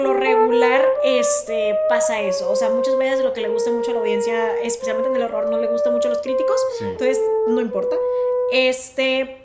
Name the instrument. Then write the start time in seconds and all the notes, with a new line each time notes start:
horn
0.02 G4
0.25 A4
0.47 A#4
0.71 C5
0.94 D5
1.46 D#5
2.18 C#5
2.39 C5
3.35 A#4
4.79 C5
5.29 D5
6.25 C5
6.70 A#4
6.95 A4
7.68 B4